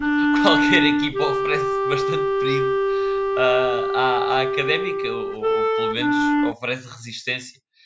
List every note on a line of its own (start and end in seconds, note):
0.00 1.11 D4
1.12 5.36 G4
5.39 5.96 A4
5.96 6.52 D4